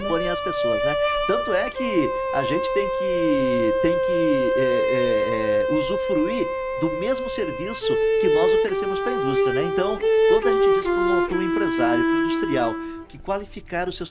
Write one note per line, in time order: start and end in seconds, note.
0.00 1.74 D5
1.74 7.80 C5
7.80 8.67 A4
8.68 9.99 G4
10.01 10.42 A4
10.42 10.85 G4
10.85 11.28 F4
11.31 13.05 E4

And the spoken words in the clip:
né? forem as pessoas, né? Tanto é que a gente tem que, tem que é, é, é, usufruir do mesmo serviço que nós oferecemos para a indústria, né? Então, quando a gente diz para um, empresário, para um industrial, que qualificar os seus